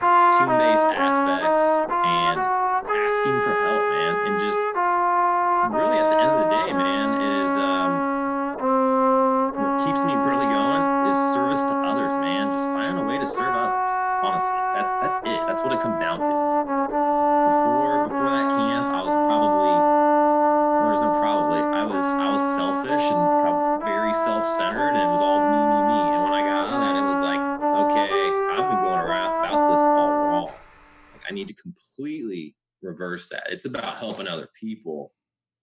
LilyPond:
\new Staff \with { instrumentName = "trombone" } { \time 4/4 \tempo 4 = 63 f'8 dis'8 cis'8 dis'8 f'8 fis'8 gis'4~ | gis'4 f'4 dis'4 cis'4~ | cis'4 c'4 cis'2~ | cis'2 fis'2 |
e'4 d'8 cis'16 d'4~ d'16 cis'4 | d'2. cis'4 | d'4 e'4 d'2 | cis'4 d'8 g'8 fis'8 e'8 d'4 | }